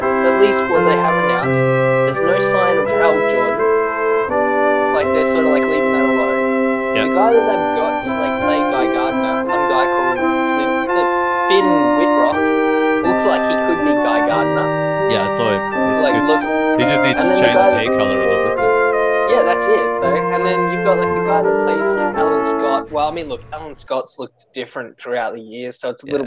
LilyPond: <<
  \new Staff \with { instrumentName = "trumpet" } { \time 4/4 \tempo 4 = 84 c''4. d''8 e''4 d''4 | e''4 c''4 d''4 e''4~ | e''2~ e''16 g''4.~ g''16~ | g''4~ g''16 a''4 g''4 a''8.~ |
a''16 ais''4 g''4 a''4.~ a''16 | ais''2 a''4 g''8 f''8 | g''4 dis''4 f''8 dis''8 d''4 | c''2 ais'4 a'4 | }
  \new Staff \with { instrumentName = "horn" } { \time 4/4 g'4 a'8 b'8 c''4 b'4~ | b'4 a'4 g'2~ | g'2.~ g'16 c''8.~ | c''1~ |
c''16 d''4 ais'4 dis''4 d''8.~ | d''2 dis''8 f''8 ais'8 c''8 | d''4 c''2~ c''8 ais'8~ | ais'4 a'4. g'16 f'16 e'4 | }
  \new Staff \with { instrumentName = "trombone" } { \time 4/4 e'4 f'4 g'2 | e'2 d'4 c'4~ | c'2~ c'16 d'4 e'8 f'16~ | f'16 g'8 e'8 f'4 c'4 f'8.~ |
f'4~ f'16 g'2~ g'16 fis'8 | g'2~ g'8 f'8 dis'4 | d'4 g'4 f'2~ | f'4.~ f'16 dis'16 d'8 e'16 d'16 cis'4 | }
  \new Staff \with { instrumentName = "tuba" } { \time 4/4 c'4 f4 c4 g4 | gis4 a4 b4 c'4~ | c'2~ c'16 b4 c'8 d'16~ | d'16 e'8 c'8 f'4 e'4 f'8.~ |
f'16 d'4 dis'4 c'4 d'8. | dis4 g4 c'8 d'8 dis'8 d'8 | c'8 b8 c'8 ais8 a4 ais4 | f2 g4 a4 | }
>>